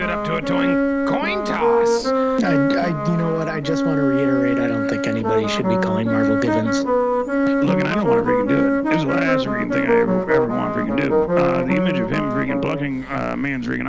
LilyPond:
\new Staff \with { instrumentName = "bassoon" } { \time 4/4 \tempo 4 = 149 gis4 cis'2 gis4 | ais4 c'4 cis'4 gis4~ | gis4 cis'2.~ | cis'4 a8 gis8 fis4 cis'4 |
dis'8 cis'8 b4 cis'4 fis8 gis8 | ais8 b8 cis'4 dis'8 cis'8 c'8 gis8 | cis'8 ais8 fis8 dis8 gis4 cis8 dis8 | f4 fis4 gis4 cis4 | }